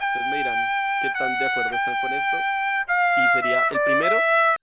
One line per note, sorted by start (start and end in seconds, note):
0.00 1.14 G5
1.14 1.71 F#5
1.72 2.86 G5
2.87 3.42 F5
3.42 3.70 E5
3.73 4.02 D5
4.02 4.56 E5